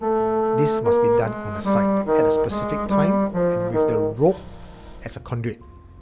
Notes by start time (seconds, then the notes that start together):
0.00 A3
0.83 A#3
1.22 G#3
1.64 G3
2.05 D#3
2.50 G#3
2.88 G3
3.33 F3
3.71 D#3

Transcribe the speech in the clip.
This must be done on the site at a specific time and with the rope as a conduit.